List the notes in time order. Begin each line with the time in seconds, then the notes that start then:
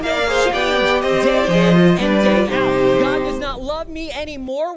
0.00 A#3 A#4 D5 F5
0.27 G#4 C5
0.52 B3 G4 D5 G5
1.01 C4 C5 D#5
1.25 D5
1.47 F3 G#4 D#5
1.74 F4
1.98 G3 D4 B4 D5
2.23 D#4
2.35 F4
2.48 C3 D#4 G4 C5